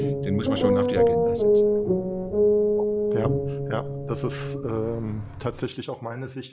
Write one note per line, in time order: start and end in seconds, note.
0.00 0.45 C#3
0.45 0.57 C#4
0.60 0.95 B3
0.95 1.38 A#3
1.38 1.84 G#3
1.87 2.31 F#3
2.31 3.24 G#3
3.25 4.64 C#3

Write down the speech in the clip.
den muss man schon auf die Agenda setzen. Ja, ja, das ist ähm, tatsächlich auch meine Sicht.